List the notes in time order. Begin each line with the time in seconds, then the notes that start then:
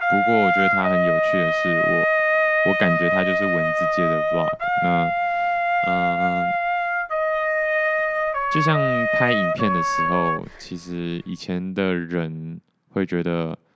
0.00 F5
0.83 D#5
4.59 F5
7.09 D#5
8.33 C#5
8.73 D#5
9.58 C#5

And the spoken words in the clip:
不过我觉得它很有趣的是，我 我感觉它就是文字界的 vlog。那嗯，就像拍影片的时候，其实以前的人会觉得。